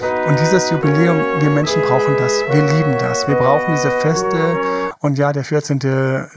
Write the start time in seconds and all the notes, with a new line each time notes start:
0.00 B3 D#4 F#4 B4
0.81 A#3 C#4 C#5
1.62 G#3 G#4 B4 E5
2.46 A#3 F#4 C#5
3.28 B3 B4 D#5
4.10 F#3 A#4 C#5
4.52 C#4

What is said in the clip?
Und dieses Jubiläum, wir Menschen brauchen das. Wir lieben das. Wir brauchen diese Feste. Und ja, der 14.